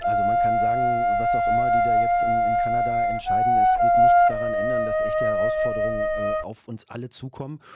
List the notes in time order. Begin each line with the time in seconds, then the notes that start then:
0.00 F5
3.23 F#5
3.77 F5
4.29 D#5